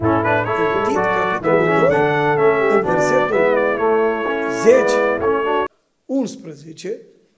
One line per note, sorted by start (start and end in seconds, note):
0.00 0.46 A2
0.00 0.24 C#4
0.00 0.44 E4
0.00 0.23 A4
0.23 0.46 D4
0.23 0.44 B4
0.44 0.70 A3
0.44 0.93 E4
0.44 1.38 A4
0.44 0.91 C#5
0.73 0.92 G#3
0.92 1.40 F#3
0.92 1.42 F#4
0.92 1.42 D5
1.41 1.88 E3
1.41 1.66 B3
1.41 1.88 G#4
1.41 1.90 E5
1.66 1.90 C#4
1.88 2.36 D3
1.88 2.37 D4
1.88 2.59 A4
1.88 2.37 F#5
2.37 2.85 A3
2.37 2.83 C#4
2.37 2.84 E5
2.59 2.82 G4
2.82 3.31 B3
2.82 3.30 D4
2.82 3.29 F#4
2.82 3.32 D5
3.31 3.78 G#3
3.31 3.77 B3
3.31 5.43 E4
3.31 3.55 E5
3.55 3.77 D5
3.77 4.24 A3
3.77 4.71 A3
3.77 4.71 C#5
4.26 4.72 C#4
4.71 5.18 G#3
4.71 5.19 B3
4.71 5.19 D5
5.19 5.66 A3
5.19 5.44 C#4
5.19 5.67 C#5
5.44 5.67 D4
5.44 5.67 F#4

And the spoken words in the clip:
În Tit, capitolul 2, în versetul 10, 11,